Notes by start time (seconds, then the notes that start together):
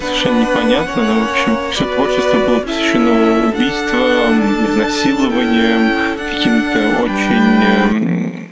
0.00 B3 D4 B4 F#5
0.86 A#3 C#4 C#5
1.74 B3 F#4 B4 D5
2.62 C#4 E4 A4 E5
3.52 D4 F#5
4.40 A5
5.29 C#4 E4 G5
6.16 D4 F#5
7.04 G3 B4 G5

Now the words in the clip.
совершенно непонятно, но, в общем, все творчество было посвящено убийствам, изнасилованиям, каким-то очень эм,